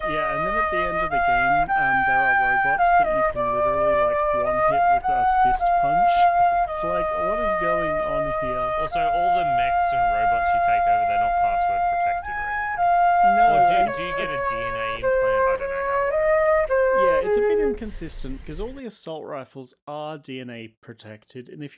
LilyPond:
\new Staff \with { instrumentName = "flute" } { \time 4/4 \tempo 4 = 108 dis''2 f''4 g''4~ | g''4 f''8 dis''8 d''2 | dis''8 f''8 fis''4 f''2 | dis''1 |
f''1~ | f''2 gis''4 f''4~ | f''4 cis''2 c''4 | cis''4 dis''4 c''4 gis'4 | }